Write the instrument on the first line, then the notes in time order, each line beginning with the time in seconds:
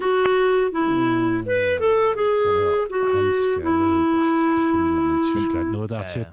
clarinet
0.00 F#4
0.71 E4
1.45 B4
1.79 A4
2.15 G#4
2.89 F#4
3.61 E4